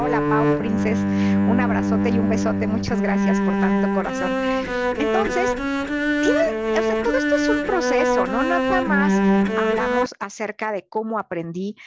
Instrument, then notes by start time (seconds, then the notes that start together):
cello
0.00 D3
0.59 G2
2.89 G3
4.05 C4
4.66 B3
4.95 A3
5.27 B3
5.57 C#4
5.88 D4
6.44 A3
7.05 D4
7.67 B3
8.26 C4
8.86 G3
9.47 A3
9.77 B3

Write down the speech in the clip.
Hola Pau Princes, un abrazote y un besote. Muchas gracias por tanto corazón. Entonces, tiene, o sea, todo esto es un proceso, no nada más hablamos acerca de cómo aprendí,